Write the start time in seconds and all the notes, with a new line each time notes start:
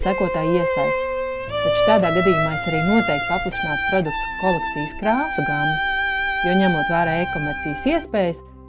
0.02 C5
1.49 D5
2.03 E5
2.50 F5
3.51 G5
4.05 A5
5.02 G5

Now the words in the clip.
sekotāju iesaisti. Taču tādā gadījumā es arī noteikti paplašinātu produktu kolekcijas krāsu gāmu, jo ņemot vērā e-komercijas iespējas,